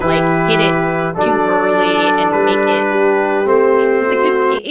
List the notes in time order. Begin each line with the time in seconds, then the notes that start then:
0.00 E3 E4 G4 B4
1.14 F#3 D4 A4 D5
2.31 G3 B4
2.89 G4
3.44 A3 C4 C5
4.06 F#4